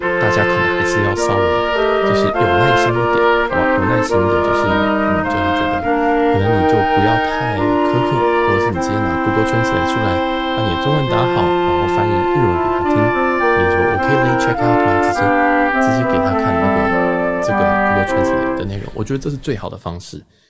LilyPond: <<
  \new Staff \with { instrumentName = "flute" } { \time 4/4 \tempo 4 = 103 c''2 d''4 dis''4 | f''4 d''4 c''4 d''4 | dis''4 f''2 g''4~ | g''8 gis''8 ais''2 g''4~ |
g''2. a''4~ | a''2. g''4~ | g''4 f''2 e''4~ | e''4 d''2 c''4 | }
  \new Staff \with { instrumentName = "oboe" } { \time 4/4 a'2 ais'2 | c''4 ais'4 g'8 a'8 ais'4~ | ais'4 c''4 ais'2~ | ais'2 d''4 c''4~ |
c''1~ | c''2 d''2 | c''8 ais'8 a'4 g'2 | a'2 g'2 | }
  \new Staff \with { instrumentName = "clarinet" } { \time 4/4 f'2. g'4 | f'2 dis'4 f'4 | dis'2 d'4 dis'4~ | dis'4 f'2 e'4~ |
e'2. f'4~ | f'1 | e'4 f'4 d'4 c'4~ | c'2 b4 e'4 | }
  \new Staff \with { instrumentName = "bassoon" } { \time 4/4 f2 ais4 a8 g8 | a4 ais4 c'4 ais8 gis8 | g4 gis4 ais4 dis4 | dis'4 d'4 ais4 c'4~ |
c'2. f4~ | f4 f'8 e'8 d'8 c'8 ais4 | c'4 d'4 b4 c'8 b8 | a8 g8 f4 g4 c4 | }
>>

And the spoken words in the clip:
大家可能还是要稍微就是有耐心一点，好不好？有耐心一点，就是嗯，就是觉得。可能你就不要太苛刻，或者是你直接拿 Google Translate 出来，把你的中文打好，然后翻译日文给他听。比如说，我可以 late check out 吗？直接直接给他看那个 这个 Google Translate 的内容。我觉得这是最好的方式。